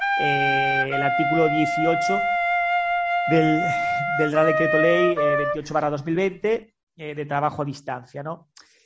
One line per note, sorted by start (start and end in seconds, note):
0.00 0.86 G5
0.90 4.33 F5
4.34 5.15 D#5
5.15 5.58 D5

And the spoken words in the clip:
el artículo 18 del, del Decreto Ley 28-2020 de trabajo a distancia, ¿no?